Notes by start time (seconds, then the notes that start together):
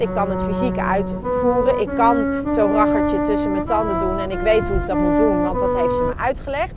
0.02 F#3
1.21 B3
1.86 C#4
2.43 D4
3.65 E4
4.30 F4
4.90 D4
5.52 B3